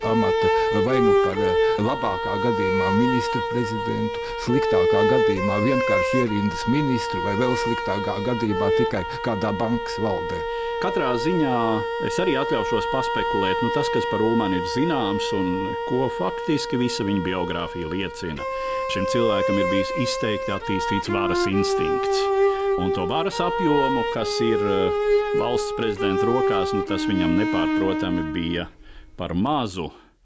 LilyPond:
\new Staff \with { instrumentName = "violin" } { \time 4/4 \tempo 4 = 67 a'4 g'8 a'8 ais'2~ | ais'4 a'4 c''4 ais'4~ | ais'4. a'8 ais'2~ | ais'1~ |
ais'1~ | ais'8 c''2~ c''8 ais'8 f'8 | g'2 ais'4 gis'4~ | gis'4 g'4 dis'2 | }